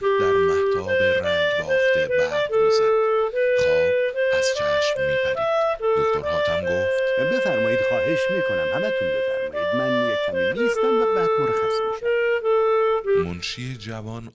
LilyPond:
\new Staff \with { instrumentName = "clarinet" } { \time 4/4 \tempo 4 = 145 g'2 c''4 d''4 | c''4 b'8 d''8 a'2 | b'2 c''4 d''4 | c''4 e''4 a'4 d''4 |
c''1~ | c''2. d''4~ | d''4 c''8 ais'8 a'2~ | a'4 ais'4 a'4. g'8 | }